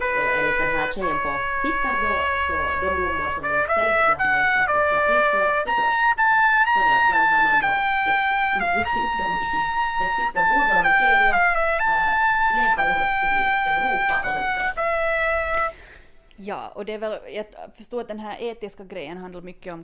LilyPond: \new Staff \with { instrumentName = "trumpet" } { \time 4/4 \tempo 4 = 122 b'2 cis''2~ | cis''2. d''8 e''8~ | e''8 fis''4 d''2 ais''8~ | ais''8 a''4 ais''4 a''4 g''8~ |
g''4. f''8 ais''2~ | ais''4 a''4 g''4 f''8 e''8 | a''2 g''2~ | g''4 fis''4 e''2 | }